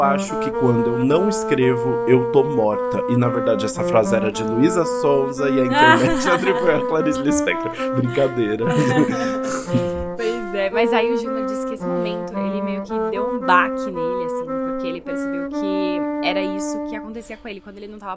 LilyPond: \new Staff \with { instrumentName = "bassoon" } { \time 4/4 \tempo 4 = 112 g8 a8 ais4 a4 ais4~ | ais4 b4 c'4 f8 g8 | a4 b4 c'2 | b4 c'8 d'8 e'8 c'8 f'4 |
b4 c'4 f4 f'4 | ais4 c'4 f4 g4 | a8 b8 c'4 b4 c'4 | cis'4 d'2. | }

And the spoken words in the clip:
acho que quando eu não escrevo, eu tô morta". E na verdade essa frase era de Luísa Sonza e a internet atribuiu a Clarice Lispector. Brincadeira. Pois é, mas aí o Júnior disse que esse momento ele meio que deu um baque nele, assim, porque ele percebeu que era isso que acontecia com ele. Quando ele não tava